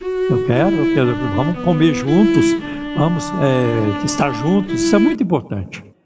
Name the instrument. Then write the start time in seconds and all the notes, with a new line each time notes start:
viola
0.01 F#4
0.53 E4
1.02 D4
1.54 B3
2.07 E4
2.60 D4
4.68 E4